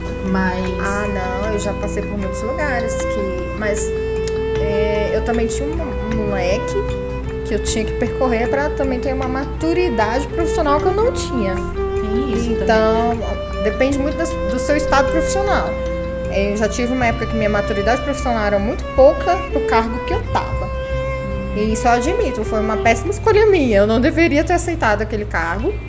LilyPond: \new Staff \with { instrumentName = "violin" } { \time 4/4 \tempo 4 = 83 b'2. c''4~ | c''4 a'2. | b'2 a'2~ | a'4~ a'16 ais'4 a'8 g'8 f'8.~ |
f'16 g'4 a'4 d''4 c''8.~ | c''2. d''4~ | d''2 cis''4 a'8 b'8 | c''2 b'4 g'4 | }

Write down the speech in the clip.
Mas. Ah, não, eu já passei por muitos lugares que. Mas é, eu também tinha um, um moleque que eu tinha que percorrer para também ter uma maturidade profissional que eu não tinha. Tem isso então, também. Né? depende muito do seu estado profissional. Eu já tive uma época que minha maturidade profissional era muito pouca pro cargo que eu tava. E isso eu admito, foi uma péssima escolha minha. Eu não deveria ter aceitado aquele cargo